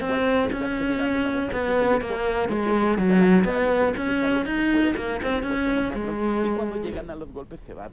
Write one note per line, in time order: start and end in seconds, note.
0.00 0.49 C4
0.51 1.50 C#4
1.52 2.01 B3
2.01 2.48 A#3
2.48 2.98 G#3
2.98 3.44 F#3
3.44 3.93 B3
3.97 4.45 C#4
4.45 4.94 D#4
4.96 5.20 A#3
5.22 5.42 C4
5.42 5.92 C#4
5.94 6.92 G#3